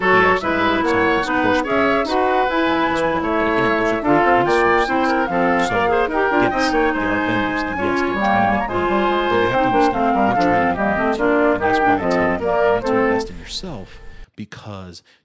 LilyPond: <<
  \new Staff \with { instrumentName = "flute" } { \time 4/4 \tempo 4 = 145 cis''4 e''4 fis''2 | e''4 fis''4 gis''4.~ gis''16 e''16~ | e''4.~ e''16 f''4 g''4~ g''16~ | g''8. f''2 g''4~ g''16~ |
g''8. gis''2. g''16~ | g''8 gis''16 ais''16 gis''2 g''4 | f''2 dis''4 d''4 | g''4 dis''4 d''4 c''4 | }
  \new Staff \with { instrumentName = "oboe" } { \time 4/4 a'4 b'4 cis''4 b'4 | cis''4 b'2~ b'8. cis''16~ | cis''4.~ cis''16 a'4 d''4 c''16~ | c''16 ais'8 a'4 d''8 c''8 ais'4 dis''16~ |
dis''16 cis''8 c''2 cis''4~ cis''16~ | cis''4 c''2.~ | c''8 ais'8 a'4 g'4 f'4 | g'4 a'4 ais'4 a'4 | }
  \new Staff \with { instrumentName = "clarinet" } { \time 4/4 fis'4 e'2 dis'4 | gis'4 fis'4 e'2~ | e'4.~ e'16 f'2 e'16~ | e'8. c'4 ais'8 gis'8 g'8 f'8 dis'16~ |
dis'2~ dis'8. f'4 ais16~ | ais4 f'2 dis'8 d'8 | c'4 d'8 c'8 ais8 c'8 d'4 | dis'8 d'8 c'4 ais4 c'4 | }
  \new Staff \with { instrumentName = "bassoon" } { \time 4/4 fis4 gis4 ais4 b4 | cis'4 dis'4 e'4 e8. a16~ | a4.~ a16 d'8 c'8 ais4 c'16~ | c'8. f4 ais4 dis'8 d'8 c'16~ |
c'16 ais8 gis2 cis'4 g16~ | g4 gis8 g8 gis8 ais8 c'8 ais8 | a8 g8 f4 g8 a8 ais4 | dis4 f4 ais4 a4 | }
>>